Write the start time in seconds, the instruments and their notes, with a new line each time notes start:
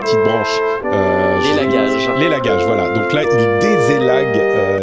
0.00 tuba A3, trombone E4, horn A4, trumpet C5
0.79 tuba B3, trombone D4, horn G4, trumpet D5
1.59 tuba C4, trombone C4, trumpet E5
2.42 tuba A3, horn F4, trumpet F5
3.21 trombone A#3, tuba A#3, trumpet D5
3.63 tuba G#3
4.00 tuba G3, horn G4, trumpet D#5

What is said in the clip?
petites branches. Euh, L'élagage. L'élagage, voilà. Donc là, ils désélaguent euh,